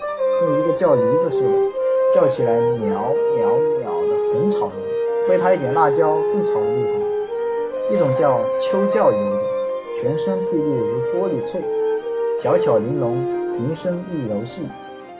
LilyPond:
\new Staff \with { instrumentName = "horn" } { \time 4/4 \tempo 4 = 140 d''8 c''4. b'4 g'4 | c''4. ais'4 a'8 ais'4~ | ais'4 gis'2 ais'4~ | ais'4 gis'2.~ |
gis'4 ais'4 c''2~ | c''2. ais'4~ | ais'2. a'4 | ais'4 a'4 f'2 | }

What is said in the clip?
跟一个叫驴子似的，叫起来喵喵喵的，很吵人。喂它一点辣椒，更吵得厉害。一种叫秋叫油子，全身碧绿如玻璃翠，小巧玲珑，鸣声亦柔细。